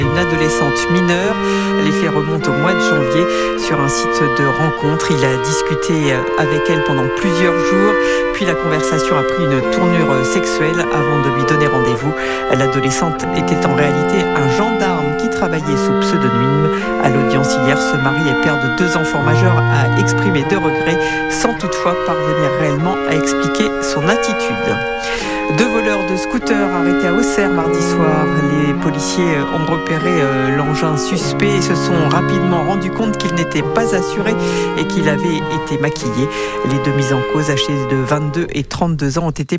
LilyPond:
<<
  \new Staff \with { instrumentName = "oboe" } { \time 4/4 \tempo 4 = 50 d''4 dis''4 f''8 dis''8 d''4 | ais'4 c''4 d''4 e''4 | f''4 d''4 e''4 f''4~ | f''4 e''4 f''2~ |
f''4 g''4 dis''4 f''4 | g''4 gis''4 f''4 cis''4 | dis''2 cis''4. c''8 | ais'2 c''2 | }
  \new Staff \with { instrumentName = "violin" } { \time 4/4 ais'2 c''4 ais'4~ | ais'4 a'4 b'4 c''4~ | c''4 ais'8 a'8 g'4 a'4~ | a'4 ais'4 c''4 ais'4~ |
ais'2 c''4 cis''4~ | cis''4 c''4 gis'2 | ais'4 gis'8 fis'8 f'2 | g'8 gis'8 ais'4 gis'2 | }
  \new Staff \with { instrumentName = "clarinet" } { \time 4/4 f'4 g'4 f'2 | g'4 f'2 g'4 | f'2 c'2~ | c'4 g'4 f'8 c'8 d'8 dis'8 |
f'8 d'8 dis'4 fis'4 gis'4 | ais'4 dis'4 cis'2~ | cis'4 c'4 gis2 | dis'1 | }
  \new Staff \with { instrumentName = "double bass" } { \time 4/4 ais4 g4 a4 ais4 | dis'2 d'4 c'4 | a4 ais4 c'4 f4~ | f4 g4 a4 ais4 |
ais,4 dis4 dis'4 cis'4 | ais4 gis4 cis'4 f4 | fis4 gis4 cis2 | dis8 f8 g8 dis8 gis2 | }
>>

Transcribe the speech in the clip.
une adolescente mineure. Les faits remontent au mois de janvier sur un site de rencontre il a discuté euh, avec elle pendant plusieurs jours, puis la conversation a pris une tournure euh, sexuelle avant de lui donner rendez-vous. L'adolescente était en réalité un gendarme qui travaillait sous pseudonyme. À l'audience hier, ce mari et père de deux enfants majeurs a exprimé de regrets sans toutefois parvenir réellement à expliquer son attitude. Deux voleurs de scooters arrêtés à Auxerre mardi soir. Les policiers euh, ont repéré l'engin suspect et se sont rapidement rendus compte qu'il n'était pas assuré qu'il avait été maquillé. Les deux mises en cause, âgés de 22 et 32 ans, ont été